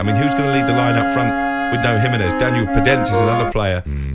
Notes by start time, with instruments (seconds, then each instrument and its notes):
0.00 bassoon C#3, clarinet C#4, oboe G#4, flute F5
2.19 bassoon C4, clarinet D#4, flute G#5
2.64 bassoon C#4, clarinet C#4, flute F5
2.84 bassoon C4, clarinet D#4
3.07 bassoon A#3, clarinet F4, oboe C#5
3.31 bassoon G#3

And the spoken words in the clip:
I mean, who's going to lead the line up front? With no Jimenez. Daniel Podence is another player Hmm.